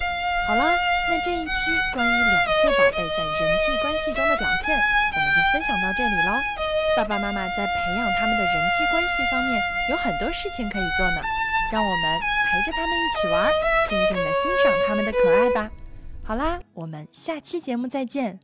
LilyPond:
\new Staff \with { instrumentName = "violin" } { \time 4/4 \tempo 4 = 123 f''2. fis''4 | f''4 dis''8 cis''8 dis''2~ | dis''8 e''8 fis''8 gis''4 g''4 gis''8~ | gis''4. dis''4 f''4.~ |
f''1~ | f''2 fis''4 a''4 | ais''4 gis''4 ais''4 dis''4 | e''8 dis''8 cis''2 b'4 | }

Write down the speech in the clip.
好啦，那这一期关于两岁宝贝在人际关系中的表现，我们就分享到这里喽。爸爸妈妈在培养他们的人际关系方面有很多事情可以做呢，让我们陪着他们一起玩，静静的欣赏他们的可爱吧。好啦，我们下期节目再见。